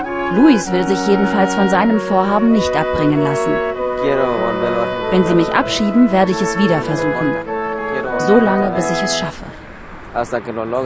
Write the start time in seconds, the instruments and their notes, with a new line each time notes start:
0.00 bassoon C#3, clarinet F4, oboe C#5, flute G#5
0.32 oboe B4
0.63 bassoon F#3, clarinet C#4, oboe A#4, flute F#5
1.90 clarinet F#4, flute C#5
2.48 bassoon B3, oboe B4, flute D#5
3.13 bassoon A#3, oboe C#5, flute E5
3.74 bassoon B3, oboe B4, flute D#5
4.35 bassoon F#3
4.99 bassoon A3
5.58 bassoon G#3, clarinet E4, flute E5
6.20 bassoon A3, oboe A4, flute C#5
6.81 bassoon E3, oboe G#4, flute B4
7.44 bassoon A3, oboe A4, flute C#5
7.76 oboe G#4
8.03 bassoon B3, clarinet B3, oboe F#4, flute D#5
8.69 bassoon E3, oboe G#4, flute E5